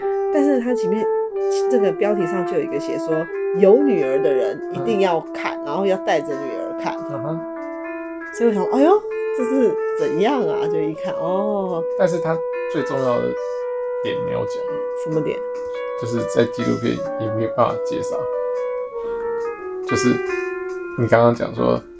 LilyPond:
\new Staff \with { instrumentName = "horn" } { \time 4/4 \tempo 4 = 92 g'4 a'4 g'4 f'4 | e'4 g'2 f'4 | e'1~ | e'8. gis'4 a'2 gis'16~ |
gis'8. cis''4 b'2~ b'16~ | b'1~ | b'2 cis''4 b'4~ | b'4 ais'4 fis'2 | }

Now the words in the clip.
但是它前面这个标题上就有一个写说，有女儿的人一定要看，uh -huh. 然后要带着女儿看。Uh -huh. 所以我想，哎呦，这是怎样啊？就一看，哦。但是它最重要的点没有讲。什么点？就是在纪录片也没有办法介绍，就是你刚刚讲说